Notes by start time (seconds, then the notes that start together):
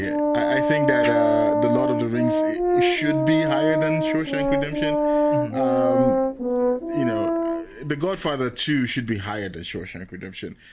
0.00 D4
2.12 D#4
2.54 F4
2.95 D#4
4.24 C#4
4.70 D4
5.50 C4
6.38 B3
6.80 E4